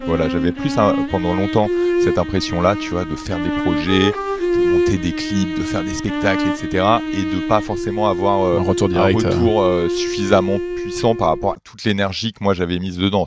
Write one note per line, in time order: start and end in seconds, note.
0.00 0.54 C4
0.56 1.08 C#4
1.08 1.63 D#4
1.64 2.17 F4
2.17 3.28 D#4
3.31 3.86 D4
3.86 4.13 G#4
4.14 4.39 G4
4.39 4.94 F4
4.95 6.05 D#4
6.07 6.57 D4
6.57 7.67 D#4
7.69 11.54 F4